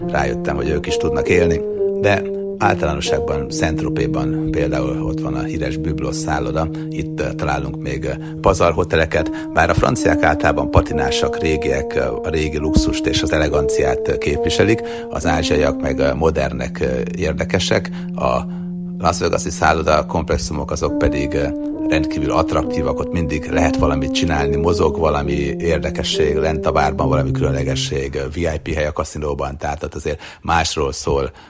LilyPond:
\new Staff \with { instrumentName = "tuba" } { \time 4/4 \tempo 4 = 69 f4 ais8 gis8 g4 f8 ais8 | dis1~ | dis2~ dis8 dis'4 d'8~ | d'8 ais2 dis'4 a8~ |
a8 ais4 c'4 f4.~ | f1 | d'4 dis'4 b4 c'4 | gis4 f4 g4 c4 | }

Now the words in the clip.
rájöttem, hogy ők is tudnak élni. De Általánosságban Szentropéban például ott van a híres Biblos szálloda, itt találunk még pazarhoteleket, bár a franciák általában patinásak, régiek, a régi luxust és az eleganciát képviselik, az ázsiaiak meg modernek érdekesek, a Las Vegas-i szálloda komplexumok azok pedig rendkívül attraktívak, ott mindig lehet valamit csinálni, mozog valami érdekesség, lent a bárban valami különlegesség, VIP hely a kaszinóban, tehát azért másról szól